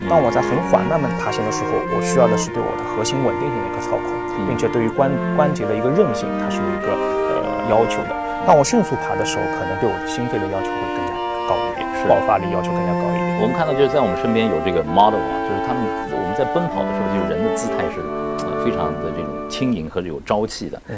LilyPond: <<
  \new Staff \with { instrumentName = "flute" } { \time 4/4 \tempo 4 = 97 ais'2 c''2 | ais'1 | c''4 d''4 dis''2 | f''2 g''2~ |
g''4 ais''2 g''4 | a''2 e''2 | g''2 fis''4 e''4~ | e''4 d''2. | }
  \new Staff \with { instrumentName = "violin" } { \time 4/4 f'4 ais'2 a'4 | f'1~ | f'2 dis'8 f'8 g'4 | c''4 ais'2.~ |
ais'2 d''4 c''4~ | c''1 | a'2. b'4 | a'8 g'8 fis'2. | }
  \new Staff \with { instrumentName = "saxophone" } { \time 4/4 cis'2 fis'4 f'8 dis'8 | d'1 | a4 ais2 dis'4~ | dis'4 d'4 dis'2~ |
dis'4 f'2 e'4 | f'2 g'2 | e'2 d'2 | cis'4 a2. | }
  \new Staff \with { instrumentName = "cello" } { \time 4/4 ais8 gis8 fis8 f8 dis4 f4 | ais,2. d4 | f4 ais8 gis8 g4 c'8 ais8 | gis4 ais4 dis2 |
dis'4 d'4 ais4 c'4 | f2 c'2 | cis'2 d'4 g4 | a4 d2. | }
>>